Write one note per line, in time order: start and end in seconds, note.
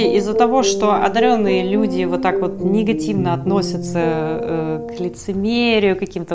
0.00 0.29 A#3
0.31 0.59 A3
0.59 1.15 G3
1.15 1.44 A3
1.45 1.72 B3
1.72 2.29 C4
2.29 2.57 G3
2.59 2.87 F3
2.87 3.15 D#3
3.15 3.44 C3
3.45 3.99 F3
3.99 5.13 A#3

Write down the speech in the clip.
из-за того, что одаренные люди вот так вот негативно относятся э, к лицемерию, каким-то